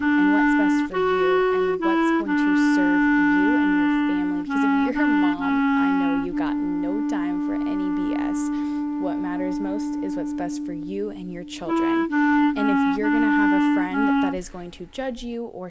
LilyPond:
\new Staff \with { instrumentName = "clarinet" } { \time 4/4 \tempo 4 = 134 d'2 fis'2 | e'4 d'2.~ | d'2 cis'4 d'4 | cis'2 d'2~ |
d'1~ | d'1~ | d'2 e'4 d'4 | cis'4 d'2 cis'4 | }